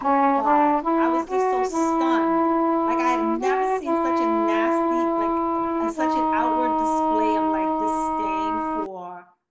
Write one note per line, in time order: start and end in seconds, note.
0.01 0.42 C#4
0.42 0.81 D4
0.81 1.24 E4
1.27 1.68 F#4
1.68 3.37 E4
3.38 3.80 F#4
3.81 5.92 E4
5.93 8.86 D#4